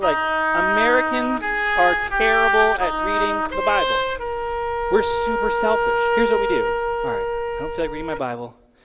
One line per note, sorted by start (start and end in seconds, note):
0.01 1.40 D#4
1.40 2.10 G#4
2.10 2.78 G4
2.78 3.48 D#4
3.50 4.19 C5
4.19 8.19 A#4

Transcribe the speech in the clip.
Like, Americans are terrible at reading the Bible. We're super selfish. Here's what we do. All right, I don't feel like reading my Bible.